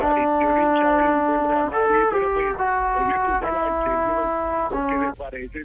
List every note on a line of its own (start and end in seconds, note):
0.00 1.71 D4
1.72 2.12 A4
2.12 2.55 G4
2.58 3.42 F#4
3.42 4.71 E4
4.73 5.14 C#4